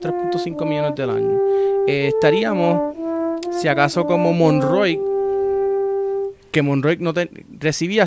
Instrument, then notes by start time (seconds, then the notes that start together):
horn
0.00 F4
0.50 D4
0.99 G4
2.00 A4
2.45 D4
2.94 E4
3.42 F4
3.67 E4
3.93 D4
4.37 C4
4.88 G4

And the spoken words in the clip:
3.5 millones del año. Eh, estaríamos si acaso como Monroy, que Monroy no recibía